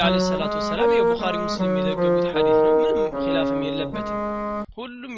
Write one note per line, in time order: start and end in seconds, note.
0.01 0.39 F#3
0.39 0.77 G#3
0.77 1.15 A#3
1.19 1.58 G#3
1.58 1.95 F#3
1.95 2.32 F3
2.32 3.10 D#3
3.10 3.88 C#3
3.92 4.65 G#3